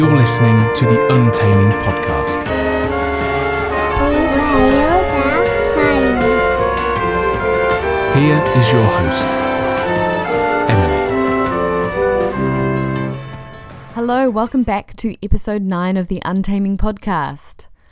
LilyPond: <<
  \new Staff \with { instrumentName = "trumpet" } { \time 4/4 \tempo 4 = 146 d''2 c''4 d''4~ | d''2 dis''4 f''4~ | f''4 dis''8 cis''8 dis''2 | f''2 dis''4 f''4 |
cis''4 c''4 f''4 g''4 | a''2 g''2 | a''4 f''4 g''8 f''8 e''4 | d''2 c''2 | }
  \new Staff \with { instrumentName = "horn" } { \time 4/4 ais'2 c''4 ais'4~ | ais'2 gis'2~ | gis'2~ gis'8 ais'8 c''4 | cis''2. c''4~ |
c''8 ais'8 a'4 c''4 g'4 | c''1~ | c''4 ais'8 gis'8 g'2 | a'4 g'8 f'8 e'2 | }
  \new Staff \with { instrumentName = "trombone" } { \time 4/4 f'1~ | f'2 dis'4 cis'4~ | cis'4 f'4 dis'4 gis'4~ | gis'4 ais'2 f'4~ |
f'2. e'4 | f'2 e'2 | dis'4 d'2 c'4~ | c'4 b4 g2 | }
  \new Staff \with { instrumentName = "tuba" } { \time 4/4 ais,4 ais4 a4 ais4~ | ais2 c'4 cis'4 | cis4 cis'4 c'4 gis4 | cis'8 c'8 ais8 gis8 g4 a4 |
ais4 f8 g8 a4 ais4 | f8 g8 a8 f8 c'2 | f4 ais4 b4 c'4 | f4 g4 c2 | }
>>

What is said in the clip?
You're listening to the Untaming Podcast. We rail that child. Here is your host, Emily. Hello, welcome back to episode 9 of the Untaming Podcast.